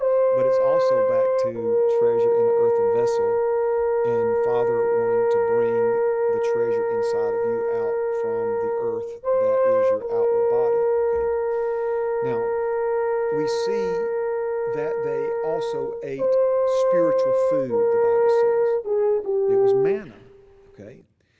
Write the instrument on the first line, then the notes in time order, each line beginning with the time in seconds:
horn
0.00 C5
1.54 A#4
9.23 C5
10.00 A#4
16.17 C5
17.69 A#4
18.84 G#4
19.24 G4